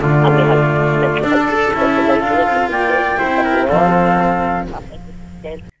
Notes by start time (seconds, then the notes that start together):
0.00 D3 A3 F4 D5
1.23 D4 A4
1.48 A4
1.73 C#4 E4 E5
2.20 D4 F4 F5
2.46 C4
2.69 A#3 D5 G5
3.17 C4 E4 C5
3.44 A#4
3.68 F3 C4 A4 F5